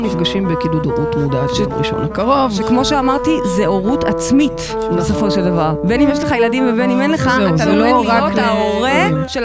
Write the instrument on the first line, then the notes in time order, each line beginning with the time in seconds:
bassoon
0.01 B2
0.42 B3
0.87 A#3
1.27 B3
1.68 A3
2.08 G#3
2.55 A3
2.98 B3
3.82 E3
4.67 A3
5.09 D3
5.93 D4
6.33 A#3
6.55 A3
6.77 G3
7.16 C4
7.61 D4
8.02 G3
8.85 C4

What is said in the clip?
נפגשים בקידוד הורות מודעת ש... ביום ראשון הקרוב. שכמו שאמרתי, זה הורות עצמית, נכון. בסופו של דבר. בין אם יש לך ילדים ובין אם אין לך, זהו, אתה לומד לא להיות ההורה של